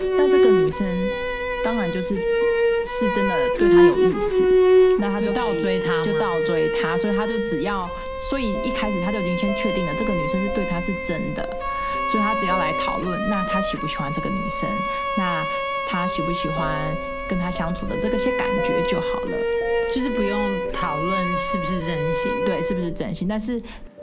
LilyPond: \new Staff \with { instrumentName = "viola" } { \time 4/4 \tempo 4 = 84 fis'4 b'2 ais'4 | b'4 f'8 fis'16 gis'16 fis'4 ais'4~ | ais'2. c''4~ | c''1~ |
c''16 cis''2 dis''4 cis''8.~ | cis''1~ | cis''4 b'2 ais'4 | b'4 cis''4. b'4. | }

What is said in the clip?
那这个女生当然就是是真的对他有意思，那他就，就倒追他，就倒追他，所以他就只要，所以一开始他就已经先确定了这个女生是对他是真的，所以他只要来讨论，那他喜不喜欢这个女生，那。他喜不喜欢跟他相处的这个些感觉就好了，就是不用讨论是不是真心，对，是不是真心。但是，